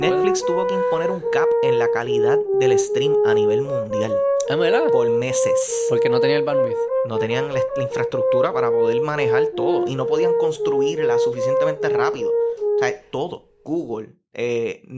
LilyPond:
\new Staff \with { instrumentName = "horn" } { \time 4/4 \tempo 4 = 148 fis'4 b'2 ais'4~ | ais'4 gis'4 g'4 gis'4~ | gis'4 cis''8 c''8 cis''4 ais'4~ | ais'4 c''4 ais'2 |
c''8 ais'8 c''8 a'8 ais'8 c''8 cis''8 ais'8 | c''4 ais'4. a'4 f'8~ | f'8 ais'4. gis'4 ais'4 | c''4 gis'4 ais'4 gis'4 | }